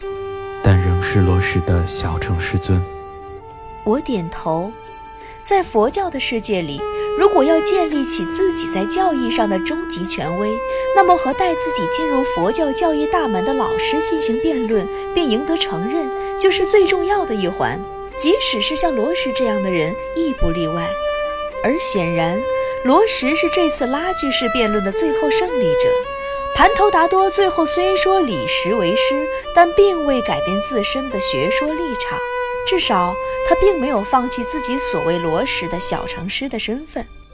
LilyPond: \new Staff \with { instrumentName = "violin" } { \time 4/4 \tempo 4 = 53 g'2. a'4~ | a'2 gis'4 e'4~ | e'4 c''4 b'4 a'4~ | a'4 g'2. |
c''2 d''4 c''4~ | c''8 d''8 e''4 a'8 b'8 cis''4 | d''4 c''4 d''4. c''8 | b'4 c''4 b'2 | }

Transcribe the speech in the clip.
但仍是罗什的小乘师尊。我点头。在佛教的世界里，如果要建立起自己在教义上的终极权威，那么和带自己进入佛教教义大门的老师进行辩论，并赢得承认，就是最重要的一环。即使是像罗什这样的人，亦不例外。而显然，罗什是这次拉锯式辩论的最后胜利者。盘头达多最后虽说李实为师，但并未改变自身的学说立场。至少他并没有放弃自己所谓罗什的小城师的身份。